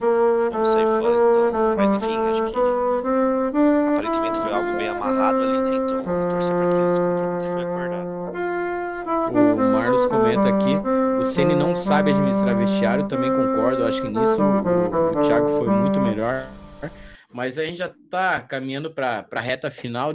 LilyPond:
\new Staff \with { instrumentName = "bassoon" } { \time 4/4 \tempo 4 = 119 ais4 a4 ais4 a8 g8 | a4 b4 c'4 d'4 | e'4 f'4 c'2 | f1~ |
f8 f'4. e'8 d'8 c'8 b8 | a8 g4 c'4 f4 g8~ | g2 c'2 | a8 g8 f8 e8 d4 g4 | }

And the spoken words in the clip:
vamos sair fora. Então, mas enfim, acho que aparentemente foi algo bem amarrado ali, né? Então vamos torcer para que eles cumpram com o que foi acordado. O Marlos comenta aqui: o Ceni não sabe administrar vestiário, também concordo. Acho que nisso o, o Thiago foi muito melhor. Mas a gente já está caminhando para a reta final.